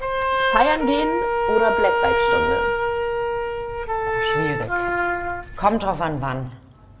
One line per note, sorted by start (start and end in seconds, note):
0.00 0.78 C5
0.79 3.87 A#4
3.87 4.65 A4
4.67 5.45 F4